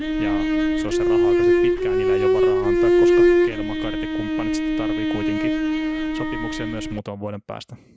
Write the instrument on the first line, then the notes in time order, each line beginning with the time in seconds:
viola
0.00 D#4
0.89 F4
1.77 F#4
2.63 F4
3.50 D#4